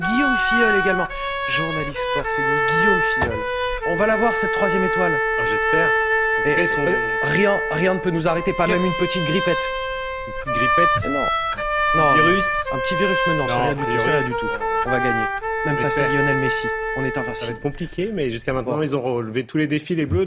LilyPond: \new Staff \with { instrumentName = "oboe" } { \time 4/4 \tempo 4 = 109 fis'2 cis''4. b'8 | a'2 b'4 a'4~ | a'1~ | a'2. c''4~ |
c''2. d''4 | e''4 d''2 c''4~ | c''4 a'4 ais'8 a'8 g'4 | a'1 | }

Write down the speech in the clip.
Guillaume Filleul également, journaliste sport CNews. Guillaume Filleul, on va la voir cette troisième étoile. Ah, j'espère. Euh, rien, rien ne peut nous arrêter, pas même une petite grippette. Une petite grippette Non. Un non, virus Un petit virus, mais non, c'est rien du tout. rien du tout. On va gagner. Même face à Lionel Messi. On est invincible. Ça va être compliqué, mais jusqu'à maintenant, ils ont relevé tous les défis, les Bleus,